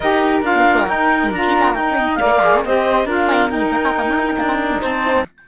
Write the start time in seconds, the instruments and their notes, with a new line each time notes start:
0.00 cello D#4, saxophone G4, flute A#4, clarinet D#5
0.42 cello D4, saxophone F4, clarinet F5
0.87 saxophone D#4, cello D#4, clarinet G5
1.31 cello D4, saxophone F4, clarinet A#5
1.74 saxophone D#4, cello D#4, clarinet G5
1.97 flute D#5
2.14 saxophone A#4, flute D5, clarinet F5
2.21 cello A#3
2.42 saxophone G#4
2.64 cello C4, saxophone G4, flute C5, clarinet D#5
3.05 cello D4, saxophone F4, flute A#4, clarinet F5
3.49 cello D#4, saxophone D#4, clarinet G5
4.38 cello D4
4.80 cello C4, flute C5, clarinet A5